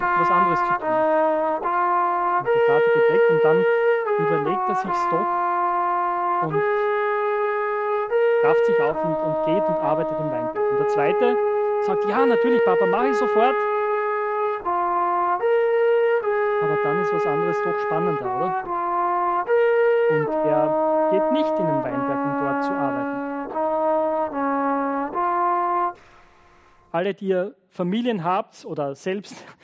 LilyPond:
\new Staff \with { instrumentName = "trombone" } { \time 4/4 \tempo 4 = 74 f'4 dis'4 f'4 ais'4~ | ais'4 gis'8 fis'8 f'2 | gis'2 ais'4 dis'4~ | dis'4 gis'2 ais'4 |
gis'2 f'4 ais'4 | gis'2~ gis'8 fis'8 f'4 | ais'4 dis'2 cis'4~ | cis'4 dis'4 cis'4 f'4 | }